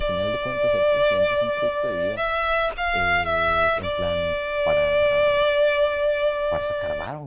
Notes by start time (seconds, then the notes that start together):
0.00 D5
2.16 E5
2.77 F5
3.25 E5
3.82 D5